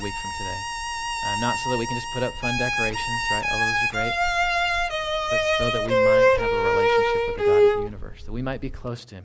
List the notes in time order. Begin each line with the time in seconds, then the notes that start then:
0.00 A#5
2.42 G#5
2.93 A#5
3.42 G#5
3.93 F5
4.89 D#5
5.88 C5
6.38 A#4
7.38 G#4